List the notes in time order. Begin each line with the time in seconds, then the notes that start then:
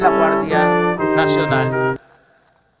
0.00 G3 C#4 E4 A4
0.47 F3 D4 A4 D5
0.96 D#3 D#4 G4 C5
1.22 D3
1.48 C3 A4
1.71 G4 A#4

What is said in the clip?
la Guardia Nacional.